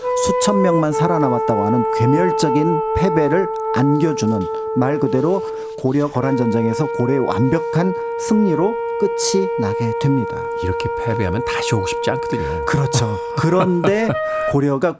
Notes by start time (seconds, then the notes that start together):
0.00 B4
0.87 A4
6.15 A#4
14.11 D#5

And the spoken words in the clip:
수천 명만 살아남았다고 하는 괴멸적인 패배를 안겨주는 말 그대로 고려 거란 전쟁에서 고려의 완벽한 승리로 끝이 나게 됩니다. 이렇게 패배하면 다시 오고 싶지 않거든요. 그렇죠. 그런데 고려가